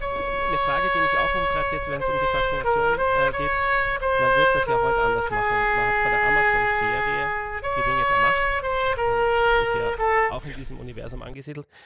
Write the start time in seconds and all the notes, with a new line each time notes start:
0.00 C#5
2.00 C5
2.64 A#4
2.97 C5
3.32 C#5
4.00 C5
4.66 A#4
5.30 G#4
7.62 C#5
8.62 C5
8.97 A#4
9.98 A4